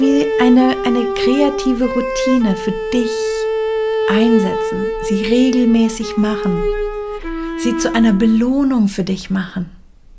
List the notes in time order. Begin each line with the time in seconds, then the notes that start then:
0.00 A4
0.58 G4
1.82 C5
2.39 A4
6.00 G#4
7.23 E4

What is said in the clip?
wie eine, eine kreative Routine für dich einsetzen, sie regelmäßig machen, sie zu einer Belohnung für dich machen.